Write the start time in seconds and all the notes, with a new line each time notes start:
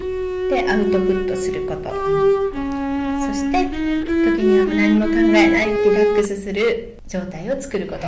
0.00 F#4
1.89 G4
2.52 C#4
3.72 D#4
4.07 E4
4.39 F#4
4.67 D#4
5.03 E4
5.61 G#4